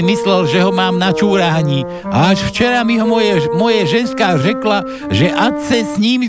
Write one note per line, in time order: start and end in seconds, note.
0.00 1.00 A#3
1.02 1.51 D#3
1.51 2.01 F3
2.02 2.52 G3
2.53 3.01 G#3
3.01 4.00 A#3
4.00 5.00 C4
5.00 6.00 D4